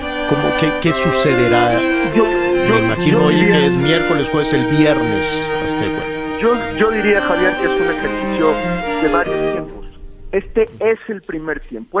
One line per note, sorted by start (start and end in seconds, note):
0.00 0.85 B3
0.00 0.84 D4
0.00 0.84 D5
0.00 0.85 G5
0.84 1.27 C4
0.84 1.26 G4
0.84 1.48 C5
0.84 1.27 E5
1.27 1.71 D4
1.27 1.69 F4
1.27 1.69 F5
1.49 1.70 B4
1.69 1.91 C4
1.69 2.11 E4
1.69 3.78 C5
1.69 2.10 G5
1.91 2.11 A#3
2.11 2.32 A3
2.11 2.73 F4
2.11 2.53 A5
2.33 2.52 A#3
2.52 2.94 C4
2.52 2.95 G5
2.73 2.94 E4
2.95 3.79 F3
2.95 4.20 F4
2.95 3.80 A5
3.78 4.22 D4
3.78 7.13 A#4
3.78 4.19 F5
4.19 7.14 D#4
4.19 5.06 D#4
4.19 6.50 G5
5.06 6.30 D#3
6.30 6.93 D#4
6.52 6.73 F5
6.74 8.41 G5
6.94 7.15 D4
7.16 7.36 C4
7.16 7.57 D4
7.16 7.57 D5
7.36 7.56 B3
7.56 7.77 C4
7.56 8.83 D#4
7.56 7.99 G4
7.77 7.98 A#3
8.00 8.20 G#3
8.00 8.81 C5
8.20 8.40 G3
8.40 8.60 G#3
8.40 9.23 F5
8.63 8.79 F3
8.79 9.21 A#3
8.79 9.02 A#4
8.85 9.24 D4
9.04 9.25 G#4
9.23 9.67 D#3
9.23 9.66 A#3
9.23 9.68 G4
9.23 9.65 D#5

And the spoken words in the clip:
¿Cómo, qué, qué sucederá? Yo, Me imagino, oye, que es miércoles, jueves, el viernes, hazte cuenta. Yo, yo diría, Javier, que es un ejercicio de varios tiempos. Este es el primer tiempo.